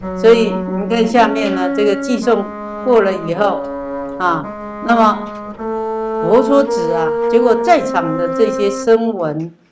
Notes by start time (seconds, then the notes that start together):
0.01 F#3
1.13 C#4
2.21 G#3
3.33 C#3
4.42 G#3
5.58 A3
6.65 A#3
7.78 C4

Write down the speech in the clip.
所以你们看下面呢，这个寄送过了以后啊，那么佛说子啊，结果在场的这些声闻，